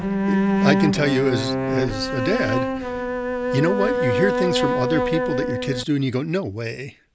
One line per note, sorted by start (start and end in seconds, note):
0.00 0.94 G3
0.94 1.88 C3
1.90 2.81 C4
2.81 5.83 B3